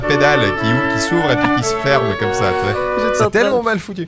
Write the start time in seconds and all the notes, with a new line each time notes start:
0.01 D4 F#4 A4 D5
0.54 C#4 E4 E5
1.07 D4 F#5
1.36 D5
1.60 A3 A4 C#5 E5
1.88 G4
2.18 A#3 F#4 F#5
2.72 B3 B4 D5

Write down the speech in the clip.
pédales qui, ou- qui s'ouvrent et puis qui se ferment comme ça, tu sais. C'est tellement mal foutu.